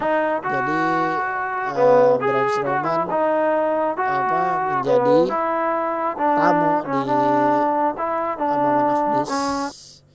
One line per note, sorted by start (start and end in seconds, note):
0.00 0.42 D#4
0.43 1.75 F#4
1.75 2.19 B3
2.21 2.65 G#4
2.65 2.84 F#4
2.84 3.06 E4
3.10 3.96 D#4
3.96 4.84 F#4
4.85 5.28 B3
5.28 6.16 E4
6.17 6.84 D4
6.84 7.06 C#4
7.06 7.94 D4
7.97 8.38 E4
8.38 9.26 D4
9.28 9.72 C#4